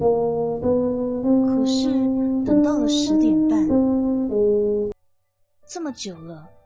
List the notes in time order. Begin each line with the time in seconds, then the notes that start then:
0.00 A#3
0.62 B3
1.23 C4
2.47 D4
3.06 D#4
3.69 C4
4.29 G#3